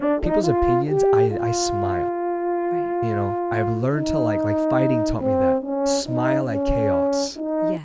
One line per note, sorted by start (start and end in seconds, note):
0.00 0.22 D4
0.23 0.42 D#4
0.42 0.86 F4
0.87 1.30 G4
1.30 3.89 F4
3.92 5.18 D#4
5.18 5.61 C4
5.61 6.04 C#4
6.05 6.44 D#4
6.44 7.30 C#4
7.35 7.77 D#4